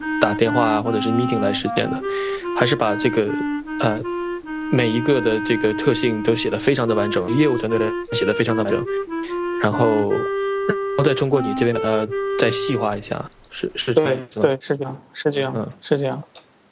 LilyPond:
\new Staff \with { instrumentName = "clarinet" } { \time 4/4 \tempo 4 = 149 dis'4 d'4 c'2 | ais8 c'8 g'4 f'4 dis'4 | d'4 dis'4 f'4 dis'4~ | dis'1~ |
dis'4 f'4 e'4 f'4 | ais'4 e'8 f'8 g'8 e'8 f'4 | d'4 g'2. | c'4 a'4 g'2 | }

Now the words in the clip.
打电话或者是 meeting 来实现的，还是把这个。呃，每一个的这个特性都写的非常的完整，业务团队写的非常的完整，然后，然后再通过你这边把它再细化一下，是是这样对对是这样是这样嗯是这样，